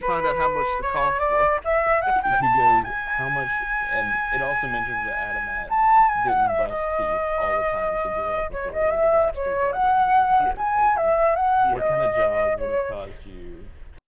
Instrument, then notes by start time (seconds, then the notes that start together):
flute
0.01 B4
0.82 C#5
1.19 D5
1.64 E5
2.01 F#5
2.22 G5
2.41 A5
2.83 G#5
5.69 A5
6.08 G#5
6.27 F#5
6.47 E5
6.69 D#5
8.51 C#5
8.72 D#5
8.90 E5
9.34 C#5
9.72 F#5
10.57 G#5
10.97 E5
11.35 F#5
11.77 D#5
12.57 C#5